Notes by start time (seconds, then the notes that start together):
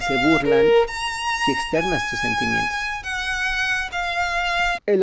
0.00 F5
0.45 A#4
0.87 A#5
1.74 G#5
3.03 F#5
3.92 F5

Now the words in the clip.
se burlan si externas tus sentimientos. El